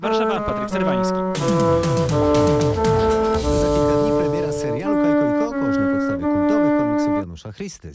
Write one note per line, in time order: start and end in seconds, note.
0.02 0.34 A3
0.34 0.68 G#3
0.70 1.38 F#3
1.38 2.07 E3
2.09 2.74 D3
2.74 3.40 A3
3.40 4.78 D3
4.83 5.49 D4
5.49 6.18 C#4
6.21 7.24 D4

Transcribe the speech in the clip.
Warszawa, Patryk Serwański. Za kilka dni premiera serialu Kajko i Kokosz na podstawie kultowych komiksów Janusza Chrysty.